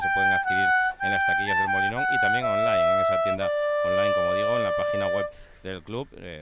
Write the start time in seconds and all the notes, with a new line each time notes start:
0.00 G5
0.44 F#5
0.99 G5
1.45 A5
1.66 G5
1.95 F#5
2.41 E5
3.38 D5